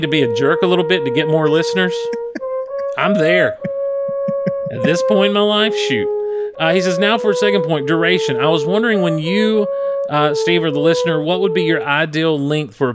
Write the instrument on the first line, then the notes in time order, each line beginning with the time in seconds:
horn
0.00 A#4
2.39 C5
2.67 C#5
2.97 D#5
3.58 C#5
4.75 C5
5.33 G#4
6.53 C#5
7.12 B4
7.73 A4
8.91 D5
9.23 B4
9.51 C#5
10.11 A4
10.67 B4
11.30 A4